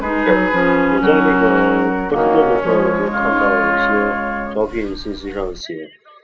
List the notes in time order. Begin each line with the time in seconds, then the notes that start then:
0.00 G#3 D#4 G#4 B4
0.26 F#3
0.52 F3 C#4
1.00 F#3 F#4 A#4
2.09 D#3 A#3 C#4 F#4
2.61 F3 G#3 C#5
3.11 C#3 F4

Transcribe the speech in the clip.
对，我在那个波士顿的时候，我就看到有一些招聘信息上写，